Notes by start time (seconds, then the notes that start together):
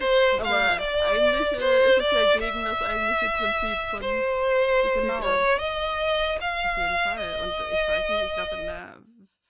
0.00 C5
0.43 F5
0.78 D5
1.60 C5
1.99 D5
2.40 E5
4.01 C5
5.21 C#5
5.59 D#5
6.40 F5
7.16 D#5